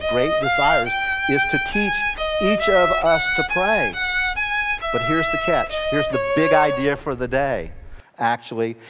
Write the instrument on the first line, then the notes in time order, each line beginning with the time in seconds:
violin
0.00 D#5
0.43 F5
0.85 G5
1.72 G#5
2.17 D#5
2.59 E5
3.05 F#5
3.49 G#5
3.93 F#5
4.35 G#5
4.81 E5
5.69 D#5
6.12 C#5